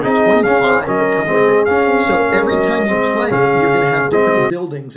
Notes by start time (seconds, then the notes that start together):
0.00 C4 D#4 G#4 D#5
0.42 C#4 F5
0.61 C4
0.83 F#3 C#4 A#4 D#5
1.24 G#3 C4 G#4
1.64 C#4 F5
1.86 C4
2.07 A#3 A#4
2.28 G#3
2.48 F#3 D#5
2.87 G#3 C4 G#4
3.30 C#3 C#4 F5
4.10 G#3 C4 D#5
4.33 F#4